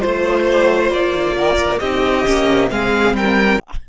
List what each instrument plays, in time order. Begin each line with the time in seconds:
0.00 cello A3, viola F4, violin C5
0.90 cello A#3, violin D5
1.37 violin A#4
1.79 cello C4, viola D#4, violin G4 D#5
2.25 cello A#3, viola C#4
2.70 cello G#3, viola C4, violin G#4 F5
3.12 cello G3, violin A#4 G5